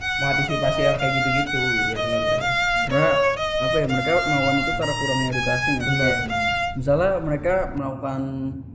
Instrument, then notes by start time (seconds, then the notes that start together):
violin
0.00 F#5
0.48 D#5
0.98 F5
1.46 F#5
1.95 D#5
2.40 F5
2.90 C#5
3.36 D#5
3.88 F5
4.81 A#5
5.32 G#5
5.79 F#5
6.29 F5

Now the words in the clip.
mengantisipasi yang kayak gitu-gitu gitu menurut sih. Ryan. Karena apa ya mereka melakukan itu karena kurangnya edukasi nggak sih? Benar. kayak misalnya mereka melakukan